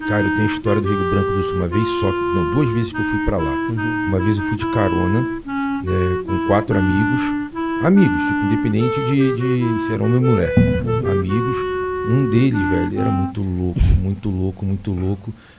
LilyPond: \new Staff \with { instrumentName = "clarinet" } { \time 4/4 \tempo 4 = 144 dis'4. f'8 g'2 | f'2. dis'4 | e'4 dis'4 e'8 dis'8 e'4~ | e'4 cis'4 fis'4 e'4 |
d'2 e'4 d'4~ | d'4 a'4 g'8 fis'8 e'4 | fis'8 a'8 b'4 a'8 g'8 fis'4~ | fis'2 d'4 c'4 | }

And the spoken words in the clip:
Cara, eu tenho história do Rio Branco do Sul uma vez só, não, duas vezes que eu fui pra lá. Uma vez eu fui de carona, né, com quatro amigos, amigos, tipo, independente de, de se era homem ou mulher, amigos. Um deles, velho, era muito louco, muito louco, muito louco.